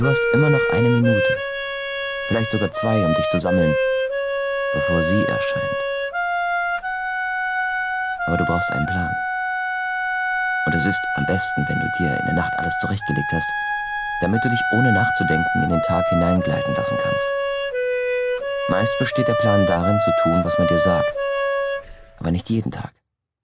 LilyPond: \new Staff \with { instrumentName = "clarinet" } { \time 4/4 \tempo 4 = 88 ais'4. c''8 cis''2 | dis''4 c''4 cis''2~ | cis''4 f''4 fis''2 | f''4 fis''2.~ |
fis''2. gis''4~ | gis''4 fis''2 e''4 | cis''2 b'4 cis''4 | d''4 e''4 d''4 cis''4 | }